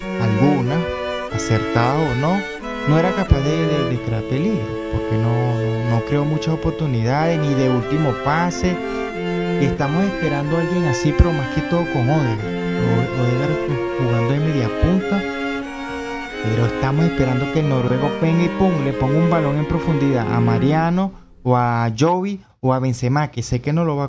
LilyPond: <<
  \new Staff \with { instrumentName = "violin" } { \time 4/4 \tempo 4 = 92 cis''4 d''4 e''4 fis''4 | e''4 d''4 cis''2~ | cis''2. d''4 | e''4 f''2 g''4 |
a''4 g''2 f''4~ | f''4 cis''4 dis''4 f''4 | fis''2 f''4 dis''4 | cis''4 c''4 ais'4 gis'4 | }
  \new Staff \with { instrumentName = "violin" } { \time 4/4 ais'4 b'4 a'2 | b'4 gis'4 a'2~ | a'2. g'4~ | g'4 f'8 g'8 a'4 c''4~ |
c''2~ c''8 ais'8 a'4 | c''4 ais'4 gis'2 | ais'4 gis'2 ais'4~ | ais'4 gis'4 f'2 | }
  \new Staff \with { instrumentName = "viola" } { \time 4/4 fis'2 e'4 d'4 | b4 e'2.~ | e'2. d'4 | c'2 f'4 g'8 e'8 |
f'4. d'8 e'4 c'4 | f'2 dis'4 cis'4~ | cis'4 dis'4 cis'4 ais4 | dis'2 cis'4 c'4 | }
  \new Staff \with { instrumentName = "cello" } { \time 4/4 fis4 b4 cis'4 d'4 | gis4 e4 a2~ | a2. b4 | c'4 a4 f4 c'4 |
f'4 c'4 c4 f4 | a4 ais4 c'4 cis'4 | ais4 c'4 cis'4 g4~ | g4 gis4 ais4 f4 | }
>>